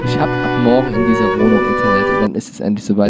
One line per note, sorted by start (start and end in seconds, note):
0.00 0.92 B2
0.00 0.91 D4
0.00 0.92 F#4
0.00 0.91 B4
0.91 1.39 F#3
0.91 1.81 F#4
0.91 1.36 A#4
0.91 1.37 C#5
1.36 2.27 B3
1.36 2.27 B4
1.36 2.27 D5
1.84 2.27 G4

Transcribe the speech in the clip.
Ich habe ab morgen in dieser Wohnung Internet und dann ist es endlich soweit.